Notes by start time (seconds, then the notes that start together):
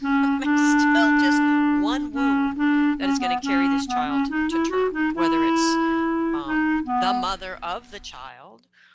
0.00 C#4
0.41 D4
2.11 C#4
2.55 D4
2.97 C#4
3.18 B3
3.42 C#4
3.85 B3
4.06 C#4
4.28 D#4
4.49 E4
4.69 F#4
4.91 D#4
5.14 E4
6.44 D#4
6.83 B3